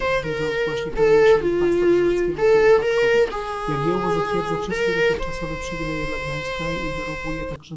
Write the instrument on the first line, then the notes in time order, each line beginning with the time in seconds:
viola
0.00 C5
0.23 A#4
0.96 A4
1.41 F4
2.37 A4
2.82 A#4
3.30 G#4
4.70 A#4
5.18 C5